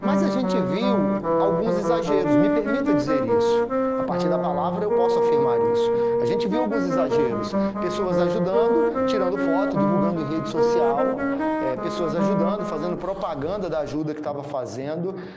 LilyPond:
\new Staff \with { instrumentName = "bassoon" } { \time 4/4 \tempo 4 = 148 g4 fis4 g4 e4 | f8 e8 d8 d'4 cis'8 d'8 c'8 | ais4 c'4 f2 | ais1 |
dis'8 cis'8 c'8 ais8 gis8 g8 gis4 | f4 ais4 c'4 cis'4 | g4 gis4 ais4 c'8 cis'8 | dis'4 gis4 g4 gis4 | }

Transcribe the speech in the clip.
Mas a gente viu alguns exageros, me permita dizer isso. A partir da palavra eu posso afirmar isso. A gente viu alguns exageros, pessoas ajudando, tirando foto, divulgando em rede social, é, pessoas ajudando, fazendo propaganda da ajuda que estava fazendo.